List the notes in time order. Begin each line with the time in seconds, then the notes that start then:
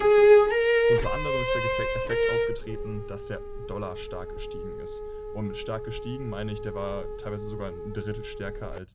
0.00 G#4
0.51 A#4
1.04 C5
2.09 A#4
2.58 G#4